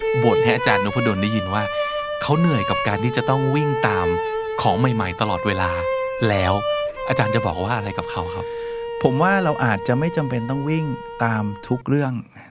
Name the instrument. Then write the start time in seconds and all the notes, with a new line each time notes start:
violin
0.00 A4
0.57 B4
0.88 C#5
1.14 D5
2.32 C#5
2.89 A4
5.22 C5
6.31 D5
6.95 C5
7.51 A#4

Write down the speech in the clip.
บ่นให้อาจารย์นพดลได้ยินว่าเขาเหนื่อยกับการที่จะต้องวิ่งตามของใหม่ ๆ ตลอดเวลาแล้วอาจารย์จะบอกว่าอะไรกับเขาครับผมว่าเราอาจจะไม่จำเป็นต้องวิ่งตามทุกเรื่อง